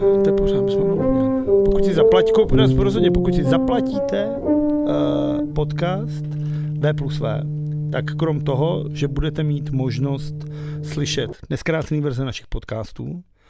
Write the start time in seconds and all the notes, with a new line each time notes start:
0.00 G3
0.98 C4
1.46 G3
1.96 A3
2.51 C3
2.95 F3
3.44 C4
3.92 C#4
4.45 D4
5.43 D3